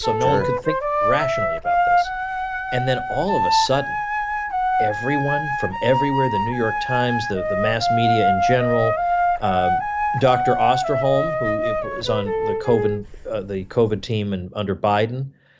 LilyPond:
\new Staff \with { instrumentName = "flute" } { \time 4/4 \tempo 4 = 147 a'4 b'8 c''8 d''4 e''4 | f''4 fis''2. | a''4 gis''2 fis''4 | gis''2 ais''2 |
gis''2 dis''4 f''4~ | f''4 dis''4 f''4 fis''4 | gis''4 fis''4. e''8 dis''4~ | dis''4 cis''8 b'8 a'4 gis'4 | }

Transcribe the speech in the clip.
So no sure. one could think rationally about this. And then all of a sudden, everyone from everywhere, the New York Times, the, the mass media in general, um, Dr. Osterholm, who it was on the COVID, uh, the COVID team and under Biden,